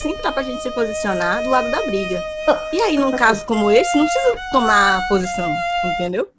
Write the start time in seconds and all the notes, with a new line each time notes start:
0.00 D#5
3.52 F5
4.36 F#5
5.23 F5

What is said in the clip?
sempre dá pra gente se posicionar do lado da briga. E aí, num caso como esse, não precisa tomar posição, entendeu?